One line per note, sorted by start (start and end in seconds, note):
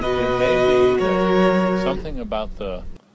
0.00 0.99 B2
0.00 1.97 F#4
0.00 0.98 B4
0.00 0.97 D#5
0.98 1.96 F#3
0.98 1.96 A#4
0.98 1.95 C#5